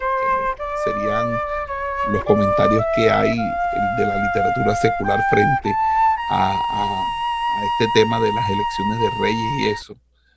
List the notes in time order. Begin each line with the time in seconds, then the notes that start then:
0.00 C5
0.58 D5
1.67 C#5
2.25 D5
2.78 E5
3.36 F5
5.03 G5
5.64 A5
6.17 A#5